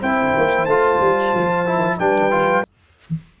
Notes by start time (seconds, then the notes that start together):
0.00 C4 E4 C5 G5
0.37 A#3
0.65 A3 F4 A5
1.00 G3
1.33 F3
1.66 E4
1.98 G3 D4 B4 G5
2.30 F4